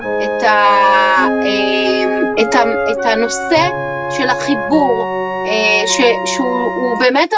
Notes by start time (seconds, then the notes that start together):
0.00 G#3 D#4 C5 G#5
1.16 C4 G#4 D#5
2.35 C#4 C#5 F5
2.95 F#4 F#5
3.53 C#3 F4 G#5
4.70 F#3 F#4 A#5
5.87 F4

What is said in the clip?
את, ה, את, ה, את הנושא של החיבור, אה, ש, שהוא באמת